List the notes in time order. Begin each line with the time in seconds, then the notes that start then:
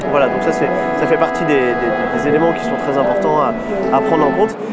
0.00 E3 B3 G#4 E5
3.76 A3 C4 A4